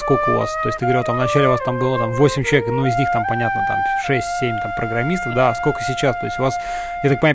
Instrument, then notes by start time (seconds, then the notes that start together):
flute
0.00 D5
0.38 D#5
0.81 F5
1.01 D#5
1.19 D5
1.59 C5
2.43 A#4
2.82 F5
3.23 G5
4.02 F5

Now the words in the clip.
сколько у вас? То есть ты говорил, там вначале у вас там было там 8 человек, ну из них там, понятно, там 6-7 там программистов, да, а сколько сейчас? То есть у вас, я так понимаю,